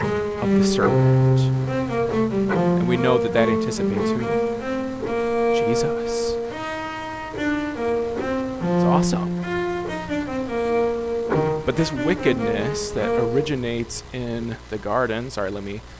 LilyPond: \new Staff \with { instrumentName = "double bass" } { \time 4/4 \tempo 4 = 143 gis4 g4 c2 | c'8 ais8 a8 g8 f4 ais4 | a4 g8 a8 ais4 c'4 | ais2.~ ais8 dis'8~ |
dis'4. d'4 ais4 c'8~ | c'8 f2 f'4 dis'8 | d'8 c'8 ais2 dis4 | dis'8 d'8 c'8 ais8 gis4 ais4 | }